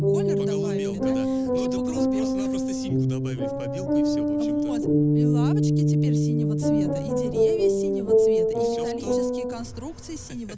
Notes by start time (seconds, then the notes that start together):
0.00 G3
0.99 C4
1.46 B3
1.94 C4
2.89 C3
3.39 C#4
3.86 D4
4.84 D3
6.62 D4
6.87 C#4
7.08 B3
7.34 A3
7.58 G3
8.07 A3
8.53 A#3
9.06 B3